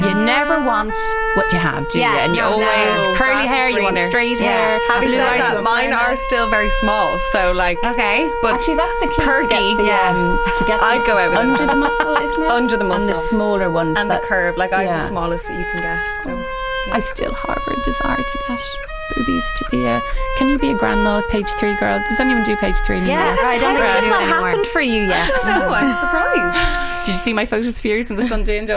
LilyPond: \new Staff \with { instrumentName = "oboe" } { \time 4/4 \tempo 4 = 70 d'4 a'4 ais'4 c''4 | ais'2. c''4~ | c''4 ais'2.~ | ais'1~ |
ais'2 gis'4 c''4 | cis''2 dis''4 cis''8 c''8 | ais'4 gis'2 ais'4~ | ais'4 gis'8 fis'8 f'2 | }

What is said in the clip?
You never want what you have, do Yeah, you? And you no, always no. curly Grass hair, you want straight Yeah. hair, Having blue said eyes, that, mine are eyes. still very small. So like, Okay. but Actually, that's the key perky. to get the, Yeah. um, to get I'd go out with it. under the muscle, isn't it? Under the muscle and the smaller ones and the curve. Like I have the smallest that you can get. So I still harbour a desire to get boobies to be a. Can you be a grandma page three girl? Does anyone do page three anymore? Yeah, I don't How think I has do that anymore. happened for you yet? no, I'm surprised. Did you see my photos for years in the Sunday window?